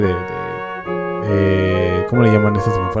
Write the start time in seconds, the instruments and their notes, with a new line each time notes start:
0.00 tuba F#3, trombone F#4, horn A#4, trumpet C#5
0.84 tuba F3, trombone G#4, horn C#5
1.26 tuba D#3, trombone A#4, trumpet D#5
1.67 tuba G#3, trombone G#4, horn C5
1.88 horn A#4
2.11 tuba A3, trombone F4, horn C5, trumpet F5
2.52 tuba A#3, horn A#4, trumpet C#5